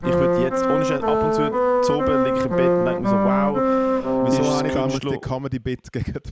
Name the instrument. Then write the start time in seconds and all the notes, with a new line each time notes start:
bassoon
0.02 F3
0.49 C4
1.01 A3
1.51 B3
1.97 C4
2.49 F3
3.02 G3
3.53 C4
4.01 C3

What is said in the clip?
Ich würde jetzt, ohne Scheiß, ab und zu zu oben liege ich im Bett und denke mir so, wow, Wieso Ist habe ich damals die Comedy-Bit gegen,